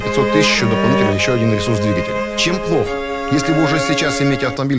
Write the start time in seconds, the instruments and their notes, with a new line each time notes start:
0.00 cello G#3, viola G#4, violin C5 D#5
0.55 cello G3, viola A#4, violin C#5
1.15 cello G#3, viola G#4, violin C5
2.84 cello C#4, violin C#5 F5